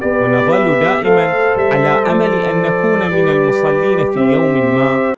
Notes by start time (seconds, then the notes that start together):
0.00 B3 G4 B4 D5
0.52 E5
1.03 A3 A4 C5 F5
1.55 G3 E5
2.04 F3 D5
3.10 G3 G4 B4
4.14 C4 C5 E5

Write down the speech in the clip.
ونظل دائما على أمل أن نكون من المصلين في يوم ما